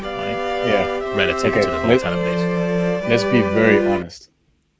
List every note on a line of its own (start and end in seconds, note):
0.00 1.02 B3
0.00 2.00 G4
0.00 1.02 D5
0.00 1.00 F5
1.00 2.02 C4
1.00 3.01 C5
1.00 2.00 E5
2.01 3.00 F3
2.01 3.01 A4
2.01 4.01 D5
3.00 4.00 G3
3.00 3.52 G4
3.00 4.01 B4
3.52 4.02 F4